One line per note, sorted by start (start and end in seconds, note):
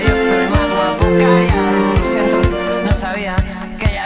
0.00 0.49 C4
0.00 0.50 F4
0.00 0.49 A4
0.00 0.50 F5
0.49 1.00 A#3
0.49 0.74 D4
0.49 0.99 A#4
0.49 0.98 D5
0.76 0.98 D#4
0.98 1.50 F3
0.98 1.48 F4
0.98 1.49 A4
0.98 1.48 C5
1.50 2.00 G3
1.50 2.00 D4
1.50 1.98 G4
1.50 2.00 A#4
1.98 2.50 A3
1.98 2.50 C4
1.98 2.98 F4
1.98 2.50 C5
2.50 3.00 A#3
2.50 3.02 A#3
2.50 3.00 D5